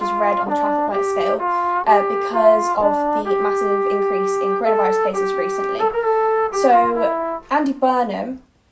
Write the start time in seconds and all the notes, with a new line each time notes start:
0.00 F4
0.48 D4
0.91 G4
1.39 F4
1.86 G4
2.33 F4
2.81 D4
3.25 G4
4.64 A4
5.13 G4
5.79 A4
5.93 A#4
6.03 A4
6.52 G4
6.73 F4
6.95 E4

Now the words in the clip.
is red on the traffic light scale, uh, because of the massive increase in coronavirus cases recently. So, Andy Burnham